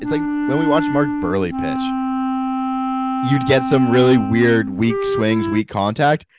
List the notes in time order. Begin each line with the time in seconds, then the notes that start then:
0.00 D4
1.48 C4
4.85 G4
5.25 E4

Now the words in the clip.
It's like when we watch Mark Buehrle pitch. you'd get some really weird weak swings, weak contact.